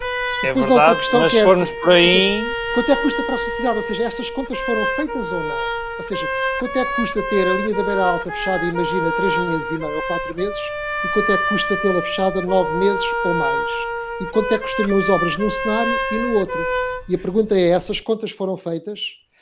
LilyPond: \new Staff \with { instrumentName = "oboe" } { \time 4/4 \tempo 4 = 113 b'4 c''2 ais'4~ | ais'1~ | ais'8 c''4 ais'2 c''8~ | c''8 cis''4 c''4 ais'4 gis'8~ |
gis'8 ais'2 c''4 d''8~ | d''2.~ d''8 ais'8~ | ais'2. b'8 c''8 | d''4 c''2 b'4 | }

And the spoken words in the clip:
É verdade, mas se é formos essa, por aí... Seja, quanto é que custa para a sociedade? Ou seja, estas contas foram feitas ou não? Ou seja, quanto é que custa ter a linha da beira alta fechada, imagina, três meses e meio ou quatro meses, e quanto é que custa tê-la fechada nove meses ou mais? E quanto é que custariam as obras num cenário e no outro? E a pergunta é, essas contas foram feitas?